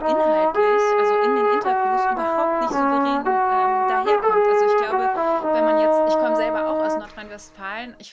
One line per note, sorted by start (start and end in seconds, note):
0.00 0.54 D#4
0.54 1.62 G#4
1.64 2.16 F#4
2.16 2.70 E4
2.72 3.25 C#4
3.25 4.05 F#4
4.05 4.19 G#4
4.22 4.32 A4
4.32 4.86 G#4
4.91 5.15 F#4
5.15 5.42 E4
5.42 7.04 D#4